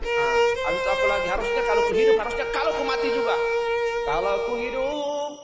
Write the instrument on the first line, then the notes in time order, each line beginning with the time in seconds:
violin
0.04 A#4
0.55 C5
1.40 A#4
1.92 A4
2.22 A#4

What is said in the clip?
Ah, habis itu apa lagi? Harusnya kalau ku hidup, harusnya kalau ku mati juga. Kalau ku hidup,